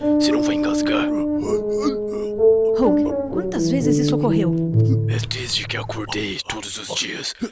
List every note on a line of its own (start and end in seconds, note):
0.00 1.42 D4
1.45 2.37 G#3
2.37 2.84 A3
2.84 3.07 D4
3.08 3.32 C#4
3.33 3.55 F#3
3.55 3.78 E3
3.82 4.26 D3
4.26 4.73 E3
4.73 5.20 A2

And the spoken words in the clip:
senão vai engasgar. Hogue, quantas vezes isso ocorreu? É desde que acordei todos os dias,